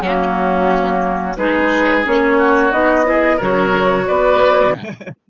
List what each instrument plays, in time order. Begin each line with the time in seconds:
0.00 bassoon F#3, clarinet A#3, oboe C#4, flute F#4
1.36 bassoon G#3, clarinet D#4, oboe G#4, flute B4
2.04 bassoon A#3, clarinet C#4, flute C#5
2.37 oboe F#4
2.71 bassoon B3, clarinet D#4, flute D#5
3.04 clarinet E4, oboe G#4
3.36 bassoon F#3, clarinet F#4, oboe A#4, flute C#5
4.07 bassoon B3, oboe B4, flute D5